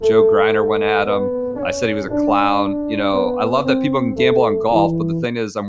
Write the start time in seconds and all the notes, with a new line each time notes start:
0.00 A3
1.04 B3
1.55 C#4
2.10 D4
3.13 B3
3.64 C4
4.16 A3
4.72 E3